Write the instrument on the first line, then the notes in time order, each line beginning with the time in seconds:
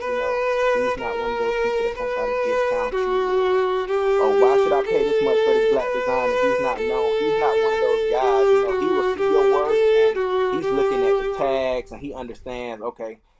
violin
0.00 B4
0.97 A#4
1.95 B4
2.91 F#4
3.88 G4
4.86 A4
5.78 B4
6.77 A4
8.20 G4
8.68 F#4
9.17 G4
9.68 A4
10.15 F#4
10.61 G4